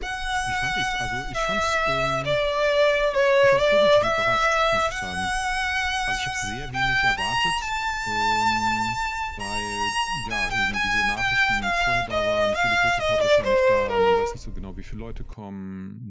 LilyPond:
\new Staff \with { instrumentName = "violin" } { \time 4/4 \tempo 4 = 134 fis''2. e''4~ | e''4 d''2 cis''4 | d''4 e''2 fis''4~ | fis''2. g''4 |
ais''4 a''2.~ | a''4 ais''2 gis''8 g''8 | gis''4 g''4 f''4 dis''4 | f''4 dis''8 d''8 c''4 ais'4 | }